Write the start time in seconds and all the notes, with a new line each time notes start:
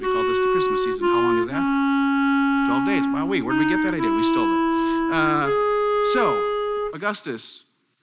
0.00 F#4
0.98 F4
1.48 C#4
3.45 D#4
3.95 E4
5.42 G#4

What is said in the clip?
We call this the Christmas season. How long is that? 12 days. Wow, wait, where did we get that idea? We stole it. Uh, so, Augustus